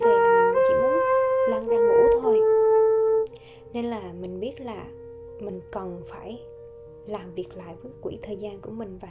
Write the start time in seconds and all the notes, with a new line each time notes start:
0.00 A#4
0.53 C5
1.67 A#4
2.22 A4
3.29 A#4